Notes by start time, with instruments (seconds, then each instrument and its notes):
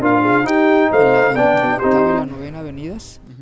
0.00 tuba D4, trombone F4, horn A#4, trumpet F5
0.21 horn G#4
0.44 trombone D#4, tuba D#4, horn G4, trumpet G5
0.90 tuba A3, horn C5, trumpet F5
1.34 tuba B3, trombone D4, horn D5, trumpet G5
1.77 tuba C4, trombone D#4, horn G4, trumpet C5